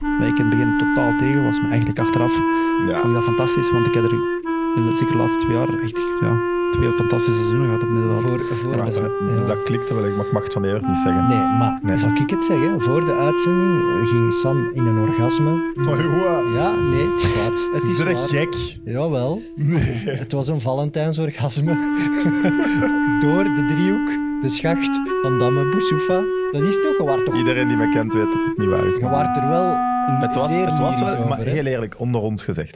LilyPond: \new Staff \with { instrumentName = "clarinet" } { \time 4/4 \tempo 4 = 61 d'2 e'4 f'4~ | f'8 e'4. f'2~ | f'4 g'2 c'4 | d'8 e'8 f'2 e'4 |
f'2. e'4~ | e'2 d'2~ | d'4 cis'8 fis'4. g'8 fis'16 e'16 | d'8 e'8 fis'8 b2~ b8 | }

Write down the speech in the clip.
Waar ik in het begin totaal tegen was, maar eigenlijk achteraf Ja. vond ik dat fantastisch, want ik heb er de, zeker de laatste twee jaar echt ja, twee fantastische seizoenen gehad op middenveld. voor, voor Ja, de- dat, ja. dat klikte wel, maar ik mag het van Evert niet zeggen. Nee, maar Nee. zal ik het zeggen? Voor de uitzending ging Sam in een orgasme. Maar jongen, Ja, nee, het is waar. Het is waar. gek. Jawel. Het was een Valentijnsorgasme. Door de driehoek, de schacht van Damme Boussoufa. Dat is toch, je waart toch... Iedereen die me kent weet dat dit niet waar is. Je maar waart er wel Het was, zeer het was wel, maar heel eerlijk, onder ons gezegd.